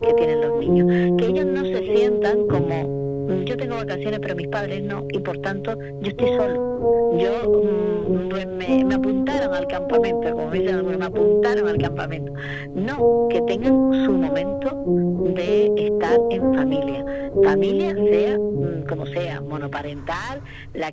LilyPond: \new Staff \with { instrumentName = "tuba" } { \time 4/4 \tempo 4 = 97 ais4 f4 fis4 gis4 | cis1~ | cis2 b4 ais4 | gis4 fis4 c'4 cis'4 |
ais4 fis4 gis4 cis4~ | cis4 ais4 c'4 cis'4 | f8 fis8 gis4 ais8 c'8 cis'4 | g4 gis4 cis2 | }